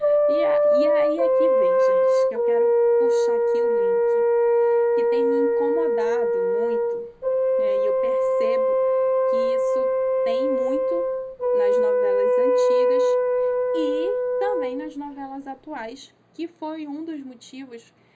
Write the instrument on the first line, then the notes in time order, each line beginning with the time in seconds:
horn
0.00 D5
1.17 C5
2.34 A#4
7.22 C5
11.39 B4